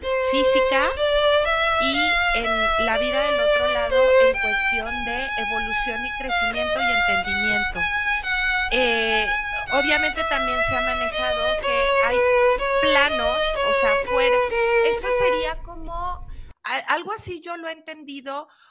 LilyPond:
\new Staff \with { instrumentName = "violin" } { \time 4/4 \tempo 4 = 124 c''2 d''4 e''4 | f''4 e''4 d''2 | c''4 g''4 gis''2~ | gis''4 f''8 dis''8 f''4 fis''4 |
gis''4 fis''4 gis''2 | fis''4 e''2 dis''4 | cis''4 b'4 cis''4 dis''4 | cis''4 b'4 ais'4 b'4 | }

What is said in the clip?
física y en la vida del otro lado en cuestión de evolución y crecimiento y entendimiento. Eh, obviamente también se ha manejado que hay planos, o sea, fuera, eso sería como, algo así yo lo he entendido